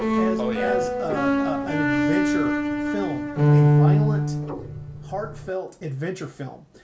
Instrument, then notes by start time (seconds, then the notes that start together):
double bass
0.00 A3
0.53 B3
1.13 C#4
1.67 D4
3.37 D3